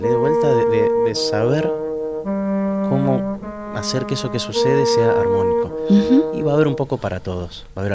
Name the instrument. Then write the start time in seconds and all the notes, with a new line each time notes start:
bassoon
0.00 A#3
1.11 D#3
2.23 G3
3.41 G#3
4.52 A#3
5.67 D#3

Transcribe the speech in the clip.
ley de vuelta, de, de saber cómo hacer que eso que sucede sea armónico. Y va a haber un poco para todos. Va a haber